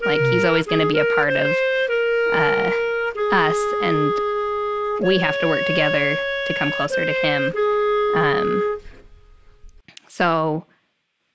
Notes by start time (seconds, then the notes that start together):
0.00 A#4
0.66 G#4
0.93 A#4
1.27 C5
1.88 A#4
3.15 G#4
5.02 C#5
6.90 C5
7.53 G#4